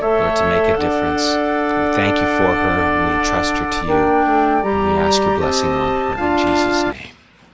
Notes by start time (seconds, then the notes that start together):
0.00 A3 A4 C#5 E5
0.76 D4 D5 F#5
3.86 A#3 D4 G5
4.25 A3
4.62 G3 G4 A#5
5.38 C4 D#5 A5
6.16 D4 F4 F5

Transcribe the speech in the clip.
Lord, to make a difference. We thank you for her and we entrust her to you, and we ask your blessing on her in Jesus' name.